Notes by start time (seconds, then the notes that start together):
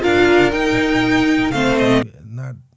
0.00 D4 F4 A#4 F5
0.51 D#4 G5
1.51 A3 C4 C5 F5
1.77 D#5